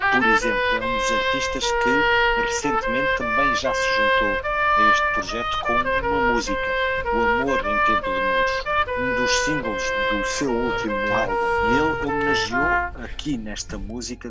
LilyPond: \new Staff \with { instrumentName = "oboe" } { \time 4/4 \tempo 4 = 149 g'8 a'8 b'4 c''2 | ais'2~ ais'8 a'8 c''4 | d''4 c''2 d''4~ | d''4 dis''4 d''8 c''8 ais'4 |
c''4. ais'4 c''8 d''4 | c''4. d''8 b'2 | c''2 ais'4 c''4 | ais'2 a'4 f'4 | }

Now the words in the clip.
por exemplo, é um dos artistas que recentemente também já se juntou a este projeto com uma música, O Amor em Tempo de Muros, um dos singles do seu último álbum. E ele homenageou aqui nesta música